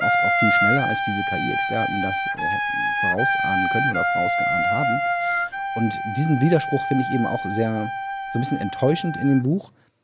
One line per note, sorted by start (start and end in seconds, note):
0.00 0.78 F5
0.78 2.36 G5
2.36 3.15 G#5
3.17 3.94 G5
3.94 5.51 F5
5.51 9.46 G5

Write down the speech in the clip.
oft auch viel schneller, als diese KI-Experten das äh, hätten vorausahnen können oder vorausgeahnt haben. Und diesen Widerspruch finde ich eben auch sehr, so ein bisschen enttäuschend in dem Buch,